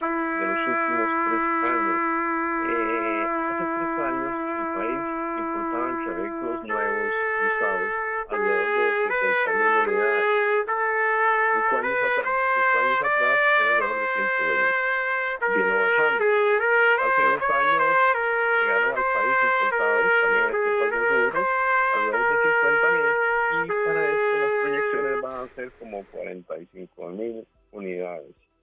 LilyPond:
\new Staff \with { instrumentName = "trumpet" } { \time 4/4 \tempo 4 = 76 e'1~ | e'1~ | e'8 a'2 gis'4 b'8 | a'8 gis'4 a'4. b'8 c''8~ |
c''8 d''4 c''2 ais'8~ | ais'8 gis'8 ais'8 c''8 cis''8 c''8 ais'4 | c''4 ais'4 gis'8 ais'8 c''4 | ais'2 gis'2 | }